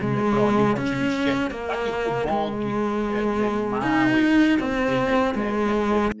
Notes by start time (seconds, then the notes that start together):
0.00 G#3
0.77 C#4
1.50 A#3
2.29 G#3
3.82 D#4
4.59 C4
5.34 G#3